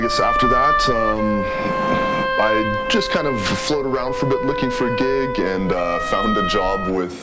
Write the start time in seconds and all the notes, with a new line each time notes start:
0.00 D5
1.16 C5
4.04 B4
5.75 D#5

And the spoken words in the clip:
guess after that. Um, I just kind of floated around for a bit looking for a gig and uh, found a job with,